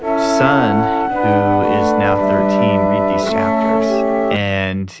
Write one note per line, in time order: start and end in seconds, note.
0.00 1.09 C#4
0.00 1.09 E4
0.00 1.09 A4
0.00 0.53 E5
0.53 2.17 F#5
1.09 1.62 B3
1.09 3.27 D4
1.09 3.27 B4
1.62 2.17 A3
2.17 3.27 G3
2.17 4.37 E5
3.27 4.37 A3
3.27 4.36 C#4
3.27 3.82 A4
3.84 4.37 G4